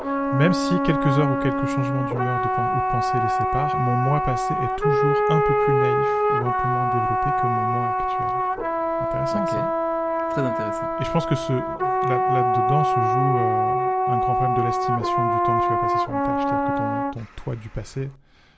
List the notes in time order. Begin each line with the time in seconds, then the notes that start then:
0.00 C#4
2.18 F#4
4.81 G#4
6.44 F#4
8.60 E4
11.79 F#4
15.01 F4
16.09 C#4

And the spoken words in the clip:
Même si quelques heures ou quelques changements d'humeur ou de pensée les séparent, mon mois passé est toujours un peu plus naïf ou un peu moins développé que mon mois actuel. Intéressant ça. Très intéressant. Et je pense que ce, là, là-dedans se joue euh, un grand problème de l'estimation du temps que tu vas passer sur une tâche. C'est-à-dire que ton, ton toi du passé